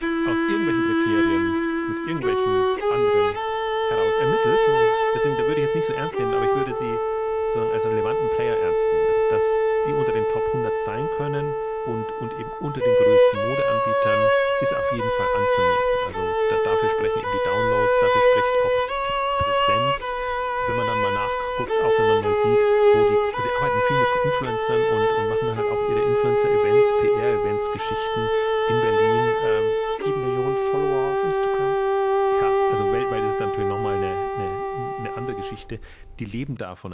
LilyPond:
\new Staff \with { instrumentName = "violin" } { \time 4/4 \tempo 4 = 54 e'2 fis'8 gis'8 a'4~ | a'4. g'8 a'2~ | a'2.~ a'8 b'8 | cis''4. b'4 a'4 b'8~ |
b'4 cis''4 b'4. a'8 | gis'4 b'4 a'4 gis'4~ | gis'4 a'2 g'4~ | g'1 | }